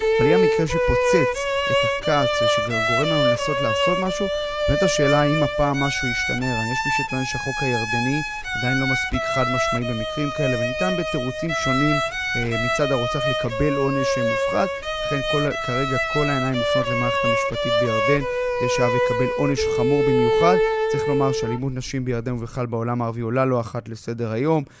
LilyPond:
\new Staff \with { instrumentName = "violin" } { \time 4/4 \tempo 4 = 89 a'4 b'4 cis''4 d''4 | e''8 d''8 cis''4 d''2~ | d''8 fis''4 a''4 gis''4.~ | gis''8 fis''4 e''4 dis''4.~ |
dis''4 e''4 fis''8 e''8 dis''4 | cis''2 dis''4 e''4~ | e''8 d''8 cis''4 d''8 cis''8 b'4~ | b'4 a'2. | }